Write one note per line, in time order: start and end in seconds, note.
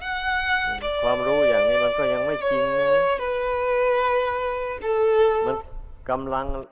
0.00 0.80 F#5
0.81 2.41 D5
2.41 3.18 C#5
3.18 4.78 B4
4.81 5.61 A4